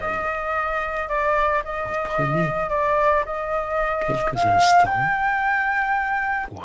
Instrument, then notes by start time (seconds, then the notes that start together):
flute
0.00 D#5
1.08 D5
1.64 D#5
2.69 D5
3.25 D#5
4.35 F5
4.85 G5